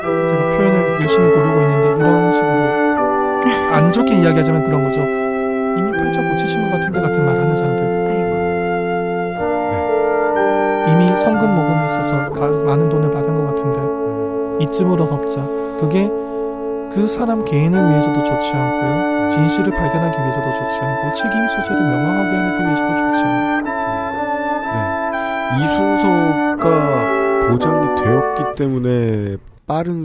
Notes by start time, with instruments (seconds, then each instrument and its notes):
0.00 tuba E3, trombone G4, horn B4, trumpet E5
1.01 tuba A3, trombone C#4, horn A4
1.98 tuba D4, trombone D4, trumpet F#5
2.96 tuba B3, horn G4, trumpet D5
3.93 trombone C4, tuba C4, trumpet E5
5.91 tuba E3, trumpet G5
6.91 tuba F3, horn A4, trumpet F5
9.35 tuba A#3, trombone D4, horn A#4
9.86 tuba A3
10.34 tuba G3, trumpet G5
11.33 tuba D3, horn A4, trumpet F5
12.31 tuba A3, trombone C#4, trumpet E5
17.72 trombone D4, tuba D4, trumpet F#5
19.67 tuba C#4, trombone E4, trumpet A5
21.18 trumpet G5
21.66 tuba D4, trumpet F#5
22.62 trombone D4
23.12 trumpet G5
23.63 tuba C#4, trombone E4, trumpet A5
24.14 trombone D4
24.62 trombone E4
25.12 trumpet G5
25.57 trombone D4, tuba D4, trumpet F#5
26.58 tuba A3, trombone C#4, trumpet E5
27.06 horn G4
27.56 tuba B3, trombone D4, horn F#4, trumpet D5
28.05 tuba A3, trombone F#4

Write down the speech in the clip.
제가 표현을 열심히 고르고 있는데 이런 식으로 안 좋게 이야기하자면 그런 거죠. 이미 팔자 고치신 것 같은데 같은 말 하는 사람들. 아이고. 이미 성금 모금이 있어서 가- 많은 돈을 받은 것 같은데 음. 이쯤으로 덮자. 그게 그 사람 개인을 위해서도 좋지 않고요. 음. 진실을 발견하기 위해서도 좋지 않고 책임 소재를 명확하게 하기 위해서도 좋지 않아요. 음. 네. 이 순서가 보장이 되었기 때문에 빠른